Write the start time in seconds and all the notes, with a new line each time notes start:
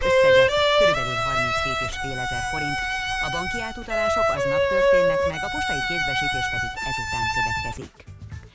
0.01 C5
0.48 D5
0.93 E5
1.92 F#5
3.89 E5
4.36 C#5
5.32 F#5
6.76 A5